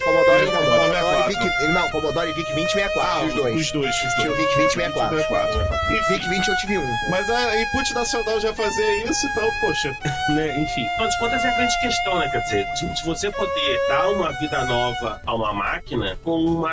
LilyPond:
\new Staff \with { instrumentName = "violin" } { \time 4/4 \tempo 4 = 126 c''4 d''4 dis''8. f''4~ f''16 | dis''1 | f''4 cis''4 dis''2 | e''4 fis''4 gis''2~ |
gis''2 a''4 gis''4~ | gis''4 fis''4 f''2~ | f''1 | cis''2 fis''2 | }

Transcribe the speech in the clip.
Commodore, E Commodore, Commodore Commodore 64. VIC, não, Commodore VIC 2064, Ah, os dois. Os dois. Os Tinha o. VIC 2064. 64. Enfim, VIC 20 eu tive um. mas a Input Nacional já fazia isso, então, poxa. né? Enfim. Afinal de contas, é a grande questão, né? Quer dizer, de, de você poder dar uma vida nova a uma máquina com uma